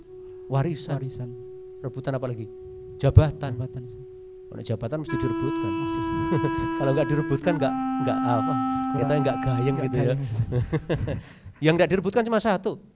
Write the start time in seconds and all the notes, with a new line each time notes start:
0.00 F#4
5.06 E4
7.40 D4
7.57 C4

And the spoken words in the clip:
warisan, Warisan. rebutan apa lagi? Jabatan. Jabatan. Kalau jabatan mesti direbutkan. Masih. Kalau nggak direbutkan nggak nggak apa? Kita kurang- nggak gayeng gitu ya. kayang. Yang nggak direbutkan cuma satu.